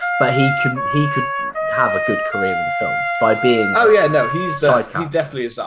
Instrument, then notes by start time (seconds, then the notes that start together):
trumpet
0.00 F5
0.75 C#5
1.54 D#5
2.31 F5
3.86 C#5